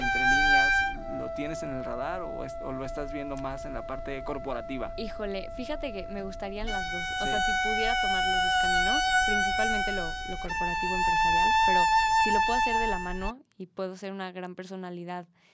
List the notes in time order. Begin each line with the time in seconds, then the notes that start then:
0.00 G5
0.95 E5
6.67 F#5
10.48 A5